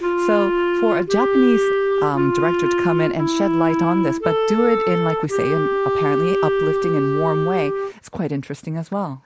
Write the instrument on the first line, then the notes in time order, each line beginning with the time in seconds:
clarinet
0.00 F4
1.07 G4
2.14 F4
3.15 E4
4.20 A4
5.29 G4